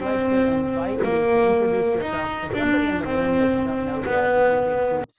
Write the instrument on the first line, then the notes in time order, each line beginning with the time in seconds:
double bass
0.00 C4
1.03 A#3
2.00 D#4
2.53 D4
3.04 C4
4.05 B3